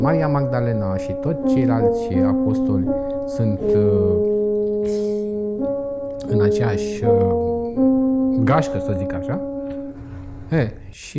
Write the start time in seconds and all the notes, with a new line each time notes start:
0.00 C#4
1.42 C4
1.79 A#3
2.13 C4
2.86 C#4
3.61 G#3
5.58 C#4
6.28 G#3
7.03 A#3
7.75 C4
8.46 C#4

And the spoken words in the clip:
Maria Magdalena și toți ceilalți apostoli sunt uh, în aceeași uh, gașcă, să zic așa. E, și